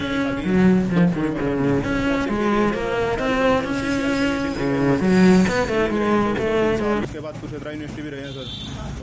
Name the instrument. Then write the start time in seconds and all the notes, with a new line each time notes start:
cello
0.00 C#4
0.44 F#3
0.90 F3
1.14 D#3
1.40 C#3
1.83 C#4
2.28 G#3
2.73 A#3
3.19 C4
3.64 C#4
4.58 C#3
4.99 F#3
5.48 B3
5.67 A3
5.89 G#3
6.38 A3
6.79 G#3